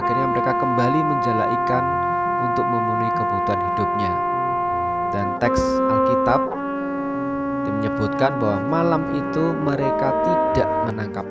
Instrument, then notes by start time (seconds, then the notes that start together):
trombone
0.00 F4
5.41 C4
6.53 C#4
9.80 D#4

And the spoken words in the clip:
akhirnya mereka kembali menjala ikan untuk memenuhi kebutuhan hidupnya dan teks Alkitab menyebutkan bahwa malam itu mereka tidak menangkap